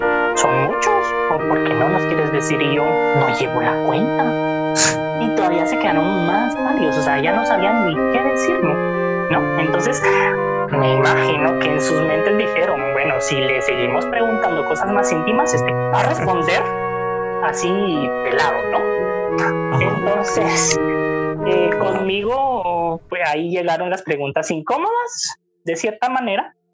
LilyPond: <<
  \new Staff \with { instrumentName = "trumpet" } { \time 4/4 \tempo 4 = 87 ais'8 c''8 d''4 dis''2 | f''4 g''2. | f''8 g''4 gis''4 g''8 f''8 dis''8~ | dis''8 d''2. c''8~ |
c''8 dis''2 e''4.~ | e''8 fis''4 dis''2 cis''8~ | cis''2 dis''2 | cis''2 dis''4 b'4 | }
  \new Staff \with { instrumentName = "horn" } { \time 4/4 f'4 ais'2.~ | ais'1~ | ais'4. c''4 d''4 c''8~ | c''2~ c''8 b'4 g'8~ |
g'8 c''2 cis''4.~ | cis''4. b'2 ais'8~ | ais'2 b'2~ | b'4 ais'2 gis'4 | }
  \new Staff \with { instrumentName = "trombone" } { \time 4/4 d'8 dis'8 f'4 g'2 | d'4 dis'2.~ | dis'2~ dis'8 d'4 g'8~ | g'8 gis'8 g'8 f'8 gis'8 g'8 f'8 dis'8~ |
dis'8 g'4 gis'2~ gis'8~ | gis'8 fis'2.~ fis'8~ | fis'2. gis'4~ | gis'4 fis'4 g'4 dis'4 | }
  \new Staff \with { instrumentName = "tuba" } { \time 4/4 ais2 dis2 | ais4 dis2~ dis8 dis'8~ | dis'8 d'4 c'4 b4 c'8~ | c'8 f4 d4 g4 c8~ |
c8 c'4 gis4 cis'4. | b8 ais4 b4 b,4 fis8~ | fis2 b8 ais8 gis8 fis8 | e4 fis8 e8 dis4 gis4 | }
>>